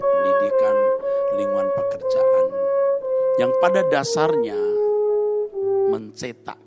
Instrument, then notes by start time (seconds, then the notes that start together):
horn
0.00 C#5
0.49 C5
1.00 C#5
2.01 C5
2.49 C#5
3.01 C5
4.01 A#4
4.48 G#4
5.52 G4